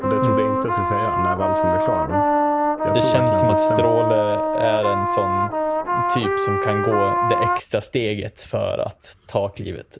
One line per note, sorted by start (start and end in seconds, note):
0.00 0.67 C4
0.67 1.36 F4
1.39 2.08 D#4
2.09 2.78 D4
2.78 4.82 D#4
4.82 5.50 F4
5.50 5.85 D#4
5.85 6.20 F4
6.22 6.91 G4
6.91 7.60 F4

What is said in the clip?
Och det trodde jag inte jag skulle säga när Wallson blev klar. Men Mm. Det känns som att stämmer. Stråle är en sån typ som kan gå det extra steget för att ta klivet.